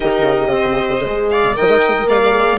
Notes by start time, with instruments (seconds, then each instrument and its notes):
0.00 bassoon D#4, horn G4, viola A#4, violin D#5
0.50 bassoon C4, viola C5
1.03 bassoon G#3, horn G#4
1.29 viola D5, violin F5
1.53 bassoon D#3, horn A#4, viola D#5, violin G5
2.05 bassoon A#3, viola D5, violin F5
2.31 horn G#4